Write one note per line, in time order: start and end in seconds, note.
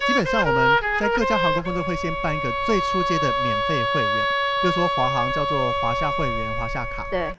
0.00 0.20 C#5
0.24 0.44 C5
0.44 0.81 A#4
0.81 1.02 G#4
1.02 1.20 A#4
1.20 1.60 C5
1.64 7.34 C#5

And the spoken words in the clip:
基本上我们在各家航空公司会先办一个最初阶的免费会员，比如说华航叫做华夏会员、华夏卡。对。